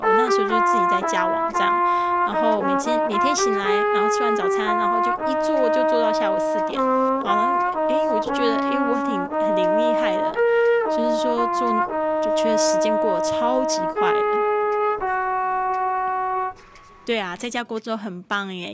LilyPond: \new Staff \with { instrumentName = "trombone" } { \time 4/4 \tempo 4 = 116 a'8 g'8 f'4 e'4 f'4~ | f'8 dis'8 cis'8 dis'8 f'8 g'8 gis'4~ | gis'8 g'8 f'4 dis'2~ | dis'4 c'4 f'4 dis'4 |
cis'2 dis'2 | ais'4 dis'4 f'4 dis'4~ | dis'2. gis'4~ | gis'4 fis'2. | }